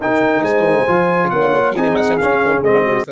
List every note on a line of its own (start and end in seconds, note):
0.00 0.41 D#4
0.00 0.87 D#4
0.00 0.43 A#4
0.00 0.43 G5
0.41 0.85 G#3
0.41 1.30 C5
0.41 1.29 G#5
0.87 1.32 F3
0.87 1.75 F4
1.29 1.76 A#3
1.29 1.75 C#5
1.29 1.73 F#5
1.75 2.20 C4
1.75 2.20 D#4
1.75 2.83 G#4
1.75 1.96 G#5
1.96 2.18 F#5
2.18 2.62 C#4
2.18 2.64 C#4
2.18 2.61 F5
2.62 3.04 G#3
2.62 3.04 C4
2.62 3.04 D#5
2.83 3.04 F#4